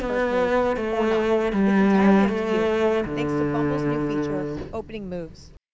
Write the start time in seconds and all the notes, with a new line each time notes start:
0.00 B3
0.76 A3
1.52 G3
2.28 A3
3.04 D3